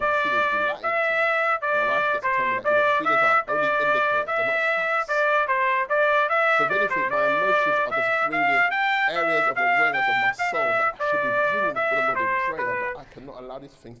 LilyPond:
\new Staff \with { instrumentName = "trumpet" } { \time 4/4 \tempo 4 = 148 d''2 e''2 | d''4. c''4 d''4 e''8~ | e''8 d''2 e''4.~ | e''8 d''4 c''4 d''4 e''8~ |
e''8 d''8 c''8 d''2 e''8~ | e''8 f''4 g''4 e''4 f''8~ | f''8 g''4 f''8 e''4 d''4~ | d''4 e''4 c''4 b'4 | }